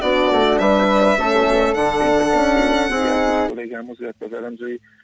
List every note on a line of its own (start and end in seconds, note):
0.00 0.31 B3
0.00 1.19 D4
0.00 0.58 F#4
0.00 0.58 D5
0.31 0.59 A3
0.58 1.17 G3
0.58 1.18 B4
0.58 1.73 E5
1.18 1.74 A3
1.18 1.75 C#4
1.18 2.90 A4
1.73 2.33 D3
1.73 2.91 D4
1.73 3.48 F#5
2.34 2.90 C#4
2.90 3.48 C4
2.90 3.50 D#4
2.90 3.48 G#4